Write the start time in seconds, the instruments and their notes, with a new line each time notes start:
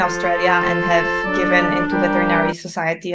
0.00 bassoon F3, clarinet F4, oboe A4, flute C5
1.23 bassoon F#3, clarinet D4, flute D5
1.90 bassoon G3, oboe G4, flute A#4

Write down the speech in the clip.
Australia and have given into veterinary society